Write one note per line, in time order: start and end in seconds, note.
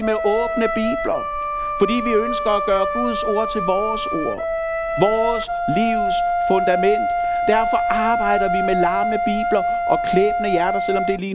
0.00 1.09 E5
1.12 4.36 D5
4.36 5.45 E5
5.46 11.19 F5